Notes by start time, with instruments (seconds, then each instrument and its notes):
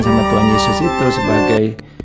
0.00 bassoon G3, saxophone G4, viola D5, violin A#5
0.80 bassoon C4, viola C5, violin A5
1.21 bassoon D4, saxophone F#4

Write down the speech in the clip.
sama Tuhan Yesus itu sebagai